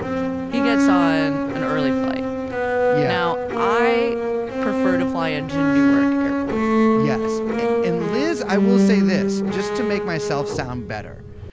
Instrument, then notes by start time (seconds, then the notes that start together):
double bass
0.00 C4
0.50 C#4
1.50 C4
2.50 B3
3.51 A#3
4.50 C4
5.49 C#4
6.50 A3
7.52 A#3
8.00 G#3
8.49 G3
9.50 G#3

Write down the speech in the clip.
He gets on an early flight. Yeah. Now, I prefer to fly into Newark Airport. Yes. And Liz, I will say this, just to make myself sound better.